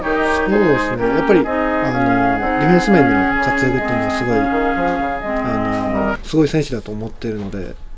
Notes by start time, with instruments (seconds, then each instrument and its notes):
0.00 bassoon D#3, clarinet D#4, oboe G4, flute C#5
0.13 flute D#5
0.25 flute C#5
0.49 bassoon G#3, oboe G#4, flute C5
0.97 bassoon A#3, clarinet C#4, oboe G4, flute A#4
1.43 bassoon C4, clarinet D#4, oboe G#4, flute D#5
1.91 bassoon C#4, clarinet C#4, flute F5
2.38 bassoon C4, clarinet D#4, flute F#5
2.85 clarinet C#4, bassoon C#4, flute F5
3.08 flute F#5
3.30 bassoon C#3, flute G#5
3.76 bassoon G#3, clarinet C4, flute D#5
4.26 bassoon C#3, clarinet C#4, flute F5
4.51 bassoon D#3
4.75 bassoon F3
5.00 bassoon C#3
5.20 bassoon G#3, clarinet C4, flute D#5
5.91 bassoon G3, oboe A#4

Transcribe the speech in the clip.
そうですね。やっぱりあのディフェンス面での活躍っていうのがすごいあのすごい選手だと思っているので